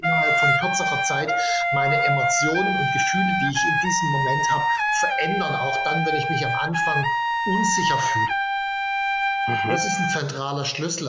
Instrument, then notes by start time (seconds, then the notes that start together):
trumpet
0.02 F5
0.60 G5
1.27 F5
2.54 G5
3.54 G#5
3.85 A#5
4.78 G#5
5.09 G5
6.73 G#5
7.03 A#5
8.28 G5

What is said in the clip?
innerhalb von kürzerer Zeit meine Emotionen und Gefühle, die ich in diesem Moment habe, verändern. Auch dann, wenn ich mich am Anfang unsicher fühle. Mhm. Das ist ein zentraler Schlüssel.